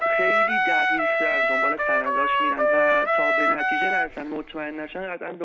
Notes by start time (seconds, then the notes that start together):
0.00 E5
0.48 F#5
0.98 E5
1.78 D5
2.05 C#5
2.57 D5
3.06 E5
3.58 F#5